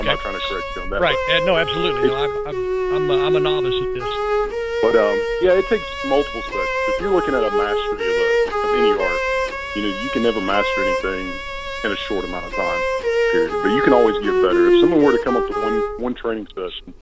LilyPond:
\new Staff \with { instrumentName = "viola" } { \time 4/4 \tempo 4 = 120 cis''2 c''4 gis'4~ | gis'4 fis'2. | gis'4 ais'2 cis''4~ | cis''4 c''4 gis'2 |
ais'4 gis'4 c''4 cis''4~ | cis''4 c''4 cis''2~ | cis''4 c''4 ais'4 gis'4~ | gis'8 fis'8 f'4 ais'8 g'8 gis'4 | }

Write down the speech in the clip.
Okay. I'm not trying to correct you on that. Right? Uh, no, absolutely. No, I, I, I'm a, I'm a novice at this. But um, yeah, it takes multiple sessions. If you're looking at a mastery of a of any art, you know, you can never master anything in a short amount of time. Period. But you can always get better. If someone were to come up to one one training session,